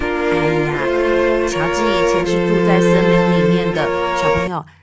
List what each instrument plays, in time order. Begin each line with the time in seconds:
0.00 cello A#3, viola D4, violin F4 A#4
0.76 cello A3, viola F4, violin C5
1.50 cello A#3, violin A#4 C#5
2.23 cello F3, violin A4 C5
3.74 cello A#3, violin A#4 C#5